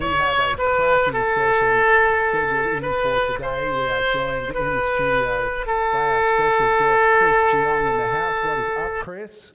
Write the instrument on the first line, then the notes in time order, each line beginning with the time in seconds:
oboe
0.00 C#5
0.58 B4
1.12 A4
2.81 B4
3.42 C5
4.53 B4
5.66 A4